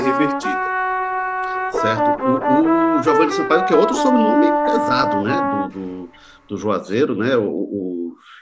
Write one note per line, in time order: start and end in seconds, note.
0.00 0.42 C#4
0.42 1.74 F#4
1.76 1.96 E4
1.96 2.18 D4
2.19 2.40 C4
2.41 2.63 D4
2.64 3.06 E4
3.06 3.28 A4
3.30 3.50 G4
3.50 3.72 F#4
3.72 3.94 E4
3.95 5.25 D4
5.25 5.69 C#4